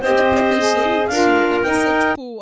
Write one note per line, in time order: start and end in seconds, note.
0.00 1.08 C4
0.00 0.57 G4
0.00 1.07 C5
0.00 1.06 D#5
0.57 1.11 G#4
1.06 1.62 D4
1.06 1.65 F4
1.06 2.16 A#4
1.06 1.59 F5
1.62 2.16 D#4
1.62 2.16 G5